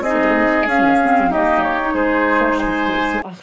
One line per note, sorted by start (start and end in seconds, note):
0.00 0.64 C4
0.00 0.67 D#4
0.00 1.30 G#4
0.00 0.66 D#5
0.66 1.29 C#4
0.66 0.99 C#4
0.66 1.32 F5
1.01 1.32 C4
1.29 1.80 A#3
1.29 1.93 D#4
1.29 1.94 G4
1.29 1.62 D#5
1.62 1.94 C#5
1.80 3.22 D#4
1.93 3.21 G#3
1.93 2.57 G#4
1.93 2.58 C5
2.58 3.22 C5
2.58 3.22 G#5